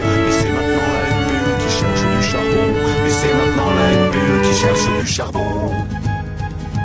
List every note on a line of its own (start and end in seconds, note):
0.00 0.46 C#4
0.00 0.46 E4
0.00 1.37 A4
0.00 0.44 E5
0.44 2.29 D4
0.44 1.15 D4
0.44 1.80 F#5
1.15 1.38 C#4
1.37 1.58 B3
1.37 2.29 B4
1.58 1.81 A3
1.80 2.27 G3
1.80 2.72 E5
2.27 2.73 A3
2.27 2.75 C#4
2.27 4.12 A4
2.74 3.64 D3
2.74 5.02 D4
2.74 3.65 F#5
3.64 4.10 F#3
3.64 4.11 D5
4.11 4.58 G3
4.11 4.55 G4
4.11 5.02 B4
4.55 5.02 G#3
4.55 5.01 B4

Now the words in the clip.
Mais c'est maintenant la NPE qui cherche du charbon. Mais c'est maintenant la NPE qui cherche du charbon.